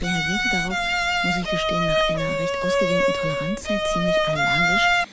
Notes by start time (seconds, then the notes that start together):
0.03 F#5
0.70 F5
1.45 D#5
2.17 C#5
3.64 D#5
4.35 F5